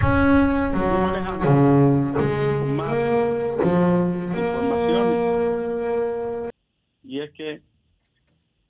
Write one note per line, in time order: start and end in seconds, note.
0.01 0.73 C#4
0.73 1.44 F#3
1.44 2.16 C#3
2.19 2.87 G#3
2.87 3.59 A#3
3.63 4.34 F3
4.34 6.50 A#3